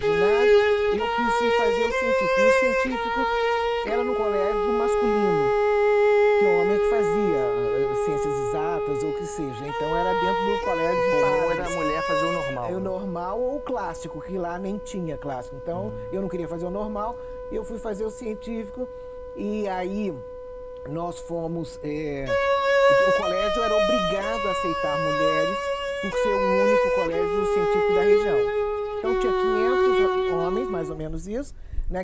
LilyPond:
\new Staff \with { instrumentName = "violin" } { \time 4/4 \tempo 4 = 62 gis'4 ais'4 c''4 ais'4 | gis'1~ | gis'2 ais'4 b'4 | cis''4 b'2.~ |
b'1~ | b'2. cis''4 | dis''4 cis''2 b'4 | gis'2 fis'2 | }